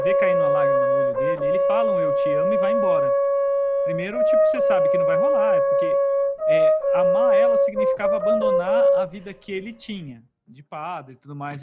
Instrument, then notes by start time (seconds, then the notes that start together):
horn
0.00 C#5
1.14 C5
1.38 C#5
4.12 D#5
4.56 C#5
6.38 D#5
6.81 C#5
7.75 C5
8.00 D5
8.20 D#5
8.41 C5
8.64 C#5